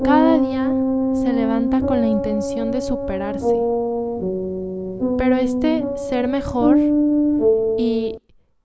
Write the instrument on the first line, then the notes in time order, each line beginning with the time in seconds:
tuba
0.00 C4
1.81 C#4
3.41 A#3
4.20 F#3
4.99 B3
5.79 C#4
6.60 D4
7.39 A3